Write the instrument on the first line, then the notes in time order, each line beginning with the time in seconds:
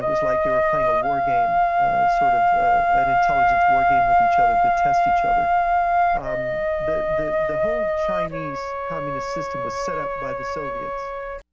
flute
0.00 D#5
1.02 F5
6.22 D#5
8.30 C#5